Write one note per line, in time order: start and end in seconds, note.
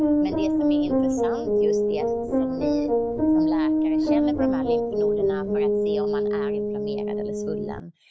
0.00 0.29 D4
0.31 0.58 D#4
0.58 0.87 D4
0.89 1.17 C4
1.17 1.45 A#3
1.45 1.99 G#3
1.99 2.28 A#3
2.31 2.60 C4
2.60 2.88 D4
2.88 3.17 A#3
3.18 4.04 D#4
4.05 4.34 D4
4.37 4.64 C4
4.64 4.91 A#3
4.91 5.18 G#3
5.18 5.47 G3
5.47 7.77 G#3